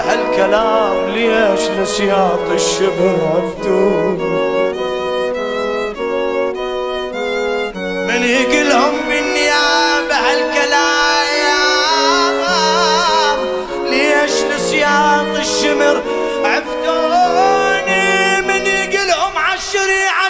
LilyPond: <<
  \new Staff \with { instrumentName = "violin" } { \time 4/4 \tempo 4 = 101 b'4 cis''4 dis''2 | cis''2 b'4 cis''4 | dis''4 e''4 cis''4 dis''4 | f''4 fis''4 dis''8 e''8 fis''4 |
gis''4 a''4 gis''4 fis''4 | e''4 dis''2 cis''4~ | cis''4 dis''4 b'4 cis''4 | dis''4 cis''2 dis''4 | }
  \new Staff \with { instrumentName = "horn" } { \time 4/4 fis'2. b'4~ | b'4 ais'4 gis'4 fis'4~ | fis'4 gis'4 fis'2 | gis'4 ais'4 fis'4 b'4~ |
b'2.~ b'8 c''8 | cis''2 c''4 gis'4 | g'8 gis'8 ais'4 gis'4 fis'8 e'8 | dis'4 gis'4 fis'2 | }
  \new Staff \with { instrumentName = "horn" } { \time 4/4 dis'4 cis'4 dis'4 gis'4~ | gis'4 fis'8 e'8 dis'4 cis'4 | b2 cis'4 b4~ | b4 cis'4 b4. fis'8 |
e'4 dis'4 e'4 fis'4 | gis'4 a'4 gis'8 fis'8 f'4 | ais4 dis'4. e'8 dis'8 cis'8 | b2 ais4 fis4 | }
  \new Staff \with { instrumentName = "bassoon" } { \time 4/4 b4 ais4 b8 ais8 gis8 fis8 | e4 fis4 gis4 ais4 | b4 gis4 ais4 b4 | gis4 fis4 b8 cis'8 dis'4 |
e'4 b4 e'4 dis'4 | cis'4 fis4 gis4 cis4 | dis8 f8 g4 gis4 ais4 | b4 e4 fis4 b,4 | }
>>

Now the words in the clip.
هالكلام ليش نسياط الشبر عفتون من يقلهم بالنيابة هالكلام ليش نسياط الشمر عفتوني؟ من يقلهم عالشريعة